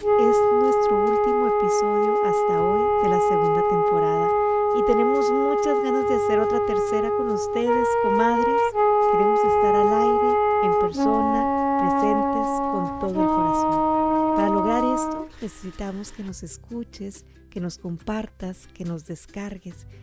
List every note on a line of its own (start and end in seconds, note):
0.00 7.64 G#4
7.64 8.71 A#4
8.71 10.89 G#4
10.90 13.09 C#4
13.11 15.29 D#4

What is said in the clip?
es nuestro último episodio hasta hoy de la segunda temporada y tenemos muchas ganas de hacer otra tercera con ustedes, comadres. Queremos estar al aire, en persona, presentes con todo el corazón. Para lograr esto necesitamos que nos escuches, que nos compartas, que nos descargues